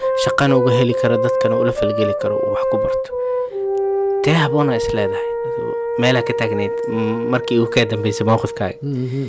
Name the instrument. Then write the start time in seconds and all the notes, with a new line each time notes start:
horn
0.00 C5
0.45 B4
0.88 C5
1.75 D5
2.18 C5
3.09 B4
3.51 G4
4.37 A#4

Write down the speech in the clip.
shaqana uga heli karo dadkana ula falgeli karo uu wax ku barto. Tee haboona is leedahay. Meelaa ka taagnayd markii uu kaa dambeysay mowqifkaaga.